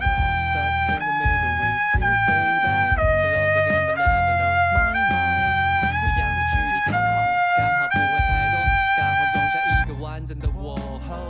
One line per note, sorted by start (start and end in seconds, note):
0.00 0.98 G5
0.99 1.98 G#5
2.00 2.96 G5
2.96 3.95 D#5
3.96 4.94 F5
4.94 5.92 G5
5.92 6.90 G#5
6.92 7.90 F5
7.90 9.84 G5